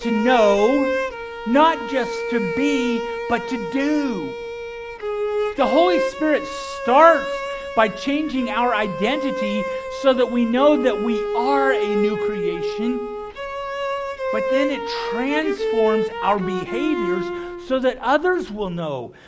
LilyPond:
\new Staff \with { instrumentName = "violin" } { \time 4/4 \tempo 4 = 108 ais'4 c''4 ais'2~ | ais'1~ | ais'4 gis'4 c''4 cis''4~ | cis''2. c''4~ |
c''2. gis'4~ | gis'1 | cis''4. c''4 ais'4 a'16 g'16 | a'4 ais'8 fis'8 f'2 | }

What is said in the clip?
to know, not just to be, but to do. The Holy Spirit starts by changing our identity so that we know that we are a new creation but then it transforms our behaviors so that others will know